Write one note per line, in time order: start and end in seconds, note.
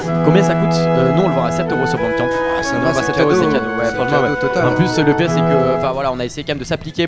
0.00 1.96 E3
0.00 1.97 B3
0.00 1.63 G#4
0.00 1.67 E5
1.65 1.96 A4
1.65 1.96 F#5
1.96 2.28 E4
1.96 4.57 E4
1.96 2.62 B4
1.96 3.26 G#5
2.29 2.62 D#4
2.63 2.96 C#4
2.63 3.93 C#5
2.96 3.29 B3
3.27 3.92 A3
3.27 5.23 F#5
3.92 4.57 B3
3.92 4.92 B4
4.57 5.23 B2
4.57 5.22 D#4
4.92 5.25 A4
5.23 5.88 E3
5.23 5.88 B3
5.23 5.91 G#4
5.23 5.89 E5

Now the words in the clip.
Combien ça coûte? Euh, Nous, on le vend à 7 euros sur Bandcamp. Ah, ça Non, va, c'est 7 euros, cadeau. c'est cadeau. Ouais, franchement, cadeau ouais. total. En plus, le pire, c'est que, enfin voilà, on a essayé quand même de s'appliquer